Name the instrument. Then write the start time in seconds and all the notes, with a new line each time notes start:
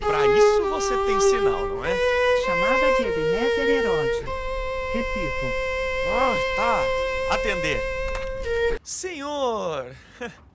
viola
0.02 G#4
0.62 G4
1.84 B4
2.43 C5
3.03 A#4
4.26 C5
8.44 A#4